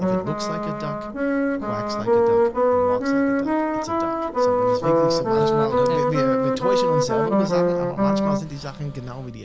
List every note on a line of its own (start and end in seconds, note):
0.00 0.23 F#3
0.24 1.13 G#3
1.13 1.59 C#4
1.60 2.04 G#3
2.04 2.50 A#3
2.54 2.99 B3
2.99 3.44 C#4
3.44 3.86 D#4
3.86 4.32 E4
4.33 4.79 B3
4.81 5.23 E3
5.23 5.69 A3
5.69 6.13 B3
6.13 6.58 C4
6.60 7.05 B3
7.08 7.29 A3
7.29 7.48 G3
7.48 7.93 F3
7.96 8.41 G3